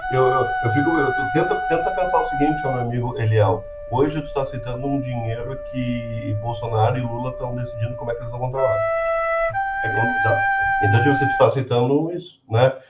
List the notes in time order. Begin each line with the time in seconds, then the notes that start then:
0.00 F#5
2.86 D5
8.55 E5
9.52 G5